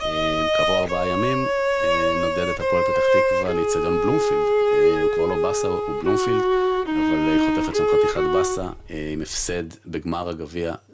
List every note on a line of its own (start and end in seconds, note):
0.00 0.86 D#5
0.88 2.59 C#5
2.59 3.45 C5
3.46 6.03 G#4
6.03 6.86 F#4
6.86 7.71 D#4
7.72 8.15 G#4
8.16 8.59 F#4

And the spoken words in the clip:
כעבור ארבעה ימים נודד את הפועל פתח תקווה לאיצטדיון בלומפילד. הוא כבר לא באסה, הוא בלומפילד, אבל היא חוטפת שם חתיכת באסה עם הפסד בגמר הגביע.